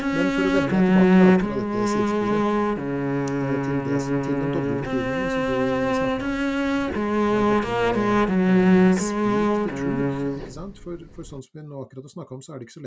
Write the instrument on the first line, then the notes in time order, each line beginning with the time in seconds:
cello
0.00 C#4
0.70 F#3
1.40 G#3
2.76 C#3
4.85 C4
6.20 C#4
6.95 G#3
7.62 A#3
7.94 G#3
8.28 F#3
8.99 G#3
9.70 C#3